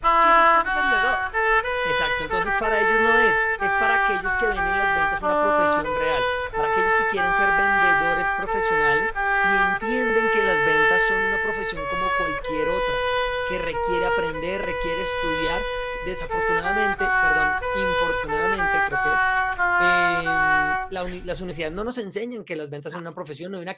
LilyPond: \new Staff \with { instrumentName = "oboe" } { \time 4/4 \tempo 4 = 92 e'4 fis'4 a'8 b'4 a'16 g'16 | a'4. g'4 fis'8 g'4 | d'4 b'4 a'4 g'4~ | g'4 a'4 g'4 a'4~ |
a'2 cis''4 b'4~ | b'4 ais'4 b'2~ | b'4 a'8 g'8 fis'4 b'4 | a'8 g'8 fis'4 f'4 fis'4 | }